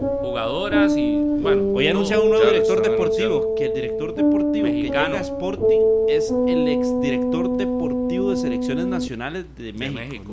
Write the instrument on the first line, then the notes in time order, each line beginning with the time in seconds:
tuba
0.00 C#4
0.71 D4
1.43 G3
2.11 A3
4.16 D4
4.86 C#4
5.59 A3
6.28 B3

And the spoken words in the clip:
jugadoras y bueno. Hoy anuncia un nuevo director deportivo, que el director deportivo que llega a Sporting es el ex director deportivo de selecciones nacionales de, México.